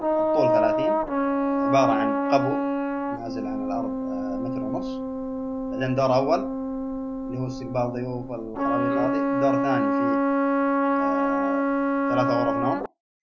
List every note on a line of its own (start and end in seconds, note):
0.00 1.06 D#4
1.06 3.19 C#4
3.19 8.55 C4
8.55 12.84 C#4